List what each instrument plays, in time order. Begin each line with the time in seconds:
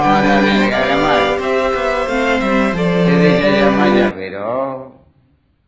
0.00 cello G3, viola D4, violin B4 G5
0.55 violin C5
0.70 cello B3, viola G4, violin D5 F5
1.37 cello C4, violin C5 E5
1.74 cello B3
2.06 cello A3, viola C4, violin F5
2.39 cello G3, violin E5
2.72 cello F3, viola A4, violin D5
3.41 cello G3, viola G4, violin B4
3.78 viola F4